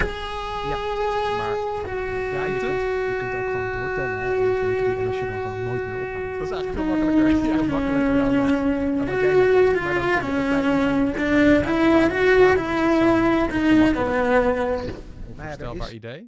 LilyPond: \new Staff \with { instrumentName = "cello" } { \time 4/4 \tempo 4 = 129 gis'1 | fis'1~ | fis'1~ | fis'2~ fis'8 dis'4.~ |
dis'8 cis'2. fis'8~ | fis'4 f'4 cis'2 | d'4 e'4 fis'4 e'4~ | e'4 dis'4 b2 | }